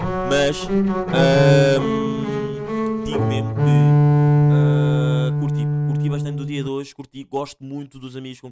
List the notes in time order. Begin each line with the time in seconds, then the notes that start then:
0.00 F#3
0.66 G3
0.87 F#3
1.11 E3
1.33 D3
1.80 A3
2.23 G#3
2.67 A3
3.16 A2
3.57 D3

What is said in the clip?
Mas, hum, digo mesmo que uh, curti, pá, curti bastante do dia de hoje, curti, gosto muito dos amigos com